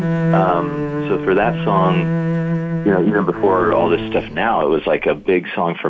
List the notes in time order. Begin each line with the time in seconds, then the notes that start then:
0.00 E3
0.48 D3
1.42 E3
3.32 A2